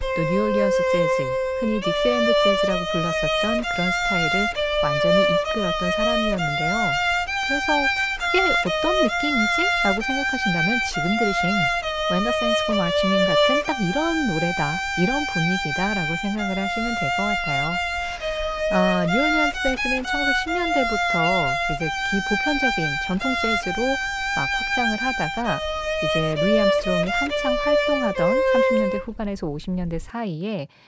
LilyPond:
\new Staff \with { instrumentName = "violin" } { \time 4/4 \tempo 4 = 66 c''2 d''4 dis''4 | f''4 d''4 dis''4 f''4 | g''4 f''8 dis''8 f''4 g''4 | f''4 dis''4 d''4 g''4~ |
g''2 f''2 | dis''4 f''8 fis''16 gis''16 fis''8 f''4. | g''4. f''8 g''2 | dis''4 d''8 dis''16 f''16 d''4 c''4 | }